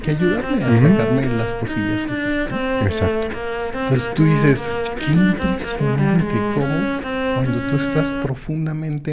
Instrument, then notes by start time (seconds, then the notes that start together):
cello
0.02 D#4
0.19 D4
0.41 C4
0.61 A#3
0.81 A3
1.24 A#3
1.67 D#4
2.08 D4
2.49 C4
2.88 A3
3.33 A#3
3.73 C4
3.95 A#3
4.16 G#3
4.55 A#3
4.98 D#4
5.16 D4
5.38 C4
5.63 A#3
5.79 G#3
5.98 G3
6.20 G#3
6.61 C#4
7.03 C4
7.45 C#4